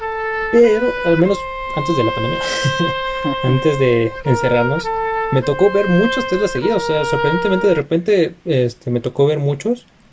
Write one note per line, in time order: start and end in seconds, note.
0.00 0.60 A4
0.62 1.22 B4
1.23 4.23 C5
4.24 4.83 A#4
4.83 5.41 A4
5.41 6.61 C5
6.61 7.81 A#4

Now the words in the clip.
Pero al menos antes de la pandemia, antes de encerrarnos, me tocó ver muchos Tesla seguidos. O sea, sorprendentemente de repente este, me tocó ver muchos